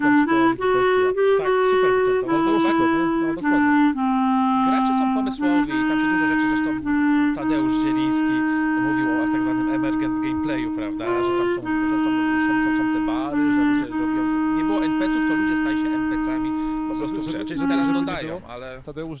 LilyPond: \new Staff \with { instrumentName = "clarinet" } { \time 4/4 \tempo 4 = 106 d'8 e'8 fis'4 g'8 fis'4. | e'2 d'4 c'4~ | c'4. d'8 dis'2 | d'4 dis'2.~ |
dis'2.~ dis'8 f'8~ | f'8 dis'2. d'8~ | d'8 dis'2.~ dis'8~ | dis'2. cis'4 | }